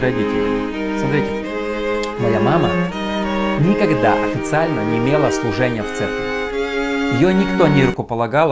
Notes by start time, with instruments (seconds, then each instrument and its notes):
0.00 cello G#3, viola C4, violin D#4 G#4
0.71 cello G3, viola D#4, violin A#4
1.42 cello G#3, violin G#4 C5
2.16 cello G3, viola F4, violin C#5
2.55 cello F3
2.88 cello G3, viola D#4, violin A#4 D#5
3.23 violin C#5
3.60 cello G#3, violin G#4 C5
4.32 cello D#3, violin G4 A#4
5.06 cello D#4
5.76 cello C4, violin G#4 F#5
6.50 cello C#4, viola C#4, violin F5
7.22 cello F#3, violin A#4 F#5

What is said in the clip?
родителями. Смотрите, моя мама никогда официально не имела служения в церкви. Ее никто не рукополагал,